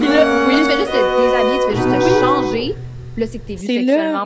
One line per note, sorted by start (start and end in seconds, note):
0.00 0.86 A#3
0.00 0.86 C#4
0.00 0.88 C#5
0.00 0.86 F#5
0.86 1.71 B3
0.86 1.72 F#4
0.86 1.74 B4
0.86 1.71 D#5
1.72 2.59 B2
1.72 2.57 D#4
1.72 2.61 F#4
1.72 2.61 B4